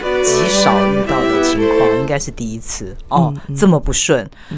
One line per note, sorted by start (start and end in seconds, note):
0.00 0.24 B3
0.00 0.52 F#4
0.00 1.04 B4
0.00 1.06 D5
0.24 0.49 A3
0.49 1.01 G3
0.49 1.06 G4
1.06 1.29 C4
1.06 2.11 E4
1.06 1.57 G4
1.06 1.58 E5
1.29 1.55 B3
1.55 2.07 A3
1.55 2.09 A4
1.55 2.12 C5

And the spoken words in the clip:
极少遇到的情况，应该是第一次哦，这么不顺。